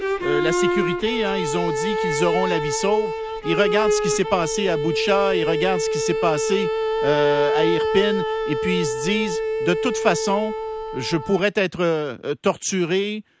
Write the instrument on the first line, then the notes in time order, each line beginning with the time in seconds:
violin
0.00 G4
0.20 F4
1.04 A4
3.41 G#4
4.23 A4